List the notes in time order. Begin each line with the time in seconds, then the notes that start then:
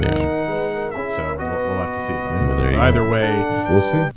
0.00 D#3 D#4 A#4 F#5
0.47 G#3 B4
0.73 A#4
0.90 C#4 G#4 E5
0.97 E4
1.16 A#4
1.38 B3 F#4 B4 D#5
2.74 C#4 E4 A4 E5
3.19 D4 F#5
3.64 G3 B4 G5